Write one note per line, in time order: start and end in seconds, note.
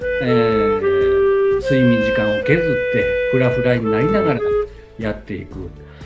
0.00 0.26 B4
0.26 0.81 A4
0.81 1.62 G4
1.62 2.42 C5
2.42 3.79 B4
3.82 4.37 A4
4.37 4.64 G#4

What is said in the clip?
えー、睡眠時間を削ってフラフラになりながらやっていく。